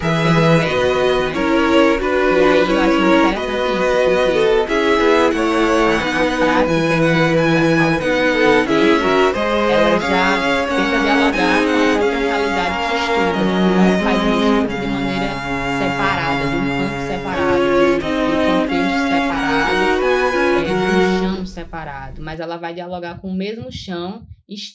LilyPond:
<<
  \new Staff \with { instrumentName = "violin" } { \time 4/4 \tempo 4 = 90 e''4 dis''4 cis''4 b'4 | cis''4 dis''2 e''4 | fis''2 gis''8 fis''8 gis''4 | fis''4 e''4 dis''4 f''4 |
fis''4 gis''8 fis''8 f''2 | dis''2 f''2~ | f''2 cis''4 dis''4 | f''4 fis''4 gis''4 fis''4 | }
  \new Staff \with { instrumentName = "violin" } { \time 4/4 b'2 ais'4 b'4~ | b'8 ais'8 b'4. a'8 gis'4 | cis''4 b'2.~ | b'8 a'8 gis'8 ais'8 c''4 cis''4~ |
cis''4 gis'2 ais'4~ | ais'4 gis'2.~ | gis'1~ | gis'4 ais'4 b'4 ais'4 | }
  \new Staff \with { instrumentName = "viola" } { \time 4/4 gis'4 fis'4 e'4 fis'4 | e'4 fis'2 e'4~ | e'4 dis'4 e'2 | dis'4 e'8 fis'8 gis'2 |
cis'4 dis'4 cis'2~ | cis'4 c'4 cis'2~ | cis'2 f'4 dis'4 | cis'4. fis'4 f'8 fis'4 | }
  \new Staff \with { instrumentName = "cello" } { \time 4/4 e4 b4 cis'4 d'4 | cis'4 b2 cis'8 b8 | a4 b4 e2 | b4 cis'4 gis4 cis'4 |
ais4 c'4 cis'4 ais4 | fis4 gis4 cis2~ | cis2 cis'4 c'4 | cis'4 ais8 dis'8 b8 cis'8 fis4 | }
>>